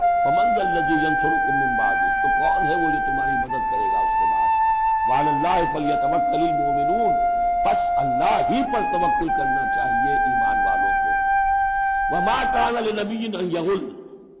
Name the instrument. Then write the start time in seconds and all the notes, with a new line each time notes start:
flute
0.00 F5
0.58 G5
3.47 A5
5.77 F5
8.65 G#5
9.26 G5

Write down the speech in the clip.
तो मंजल नजी यंसुरकुम मिम्बाजी तो कौन है वो जो तुम्हारी मदद करेगा उसके बाद? वाल्लाह फल तवक्ल मोमिनून, बस अल्लाह ही पर तवक्ल करना चाहिए ईमान वालों को। वह माँ कान नबी यगुल,